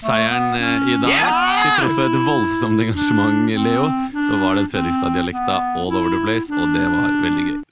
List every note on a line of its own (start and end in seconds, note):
0.02 0.29 A3
0.29 0.59 B3
0.59 1.18 C#4
1.20 1.79 B3
1.79 2.93 E4
2.93 3.52 D4
3.52 4.11 C4
4.11 4.70 D4
4.70 5.29 C4
5.30 5.86 B3
5.86 6.45 E4
6.48 7.63 D4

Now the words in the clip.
seieren i dag. Til tross for et voldsomt engasjement, Leo, så var det Fredrikstad-dialekta all over the place, og det var veldig gøy.